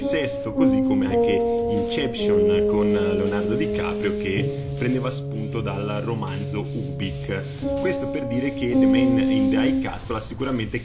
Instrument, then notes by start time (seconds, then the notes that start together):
tuba
0.00 C#4
0.55 C4
1.10 A#3
2.17 G#3
4.36 C#3
7.61 C#4
8.72 C4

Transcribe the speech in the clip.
sesto, così come anche Inception con Leonardo DiCaprio che prendeva spunto dal romanzo Ubik. Questo per dire che The Man in the High Castle ha sicuramente